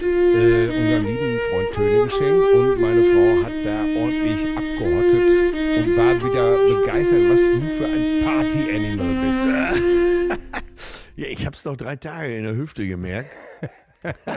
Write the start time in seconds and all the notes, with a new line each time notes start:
0.00 F4
0.68 D#4
1.04 A#4
1.74 G#4
2.11 G4
2.76 F4
3.46 D#4
4.83 F4
5.53 D#4
5.85 F4
6.21 G4
6.92 F4
7.60 D#4
8.97 C4
9.67 F4